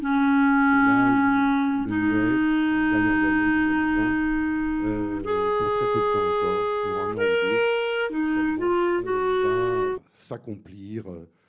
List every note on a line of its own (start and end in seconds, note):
0.00 1.87 C#4
1.87 5.21 D#4
5.24 7.14 G#4
7.16 8.10 A#4
8.10 8.57 D#4
8.58 9.02 F4
9.02 9.97 F#4